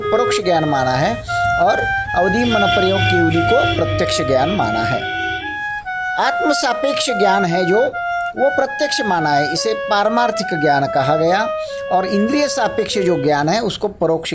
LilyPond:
\new Staff \with { instrumentName = "clarinet" } { \time 4/4 \tempo 4 = 144 gis'4 dis''2 f''4 | g''4 gis''4 f''4 fis''4 | f''4 dis''2 f''4 | fis''4 gis''4 fis''4 f''4 |
dis''4 f''4 fis''4 f''4 | fis''8. gis''4~ gis''16 fis''4 cis''4 | dis''8. e''16 fis''4 e''4 dis''4 | cis''2. b'4 | }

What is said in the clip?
परोक्ष ज्ञान माना है और अवधि मन प्रयोग केवली को प्रत्यक्ष ज्ञान माना है। आत्म सापेक्ष ज्ञान है जो, वो प्रत्यक्ष माना है, इसे पारमार्थिक ज्ञान कहा गया और इंद्रिय सापेक्ष जो ज्ञान है, उसको परोक्ष